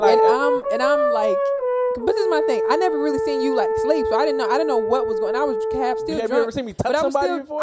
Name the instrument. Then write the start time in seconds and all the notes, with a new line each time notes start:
horn
0.00 A4
0.40 B4
0.62 C#5
0.80 D5
1.19 C#5
1.59 B4
1.99 A4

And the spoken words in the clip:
Like, and I'm and I'm like, but this is my thing. I never really seen you like sleep, so I didn't know. I didn't know what was going. On. I was half still. Have you ever seen me touch but I was somebody still- before?